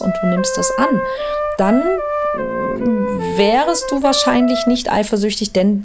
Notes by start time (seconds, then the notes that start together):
0.00 E5
0.36 C5
1.16 D5
1.58 E5
1.97 D5
2.37 C5
2.79 B4
3.18 A4
3.61 B4
3.79 C5
4.01 D5
4.39 E5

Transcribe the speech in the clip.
und du nimmst das an, dann wärest du wahrscheinlich nicht eifersüchtig, denn